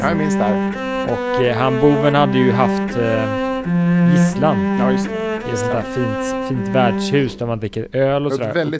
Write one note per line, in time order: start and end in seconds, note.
0.00 0.72 G3
0.74 1.08 C4
1.08 1.44 B3
1.44 2.15 A3
2.15 2.88 G3
2.91 3.63 C4
3.64 4.32 F3
4.32 5.04 G3
5.06 5.41 A3
5.41 5.77 B3
5.81 6.53 C4
6.54 7.26 G3